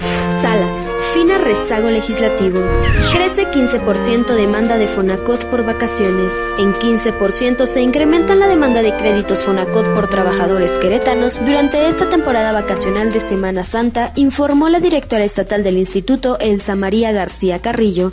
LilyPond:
<<
  \new Staff \with { instrumentName = "oboe" } { \time 4/4 \tempo 4 = 143 c''2 cis''4 dis''4 | f''2 cis''4 dis''4 | f''4 dis''2 f''4 | d''1~ |
d''2. e''4 | f''8 a''8 g''4 e''4 d''4~ | d''4 e''4 fis''4 g''4 | e''4 f''4 e''8 d''8 c''4 | }
  \new Staff \with { instrumentName = "horn" } { \time 4/4 a'2 ais'4 gis'4~ | gis'8 ais'8 c''4 ais'4 gis'8 fis'8 | f'4 ais'4 gis'8 fis'8 f'4~ | f'1~ |
f'2 ais'2 | c''4 d''4 c''2 | b'4 c''2 b'4 | a'2 b'4 a'4 | }
  \new Staff \with { instrumentName = "horn" } { \time 4/4 f'2. dis'4 | cis'4 c'4 f'4 dis'4 | cis'2 c'2 | ais1~ |
ais2 f'4 g'4 | f'8 e'8 d'4 e'8 g'8 a'4 | g'2 a'4 d'4 | e'4 d'4 b4 e'4 | }
  \new Staff \with { instrumentName = "cello" } { \time 4/4 f2 ais4 c'4 | cis'4 a4 ais4 c'4 | cis'4 g4 gis4 a4 | ais1~ |
ais2. a8 g8 | a4 b4 c'4 f4 | g4 c'4 a4 b4 | cis'4 d'4 gis4 a4 | }
>>